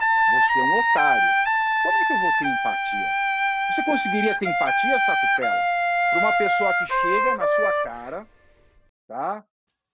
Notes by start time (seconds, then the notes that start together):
0.00 A5
0.49 A#5
0.97 G5
1.45 A5
2.43 G5
4.44 F5
4.66 G5
5.41 F5
6.89 C5
7.40 D5